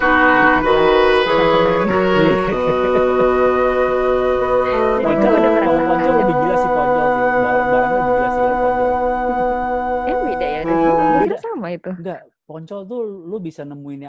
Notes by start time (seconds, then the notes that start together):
0.00 B3 D#4 F#4 B4
0.61 D#3 F#4 B4
1.24 E3 G#4 C#5
1.85 F#3 F#4 A#4
2.50 B2 B4 D#5
4.38 B3
4.71 A3
5.01 G#3 E4 E5
5.15 G3
5.30 A3
5.60 B3 F#5
6.24 D#4
10.62 E3 E4 G#5
10.94 D#4